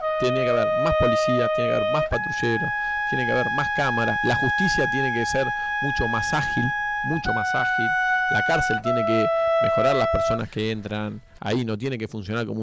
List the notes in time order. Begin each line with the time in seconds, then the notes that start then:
0.00 D#5
2.10 G#5
7.24 F#5
8.83 E5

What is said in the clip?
Tiene que haber más policía, tiene que haber más patrulleros, tiene que haber más cámaras, la justicia tiene que ser mucho más ágil, mucho más ágil. La cárcel tiene que mejorar las personas que entran ahí, no tiene que funcionar como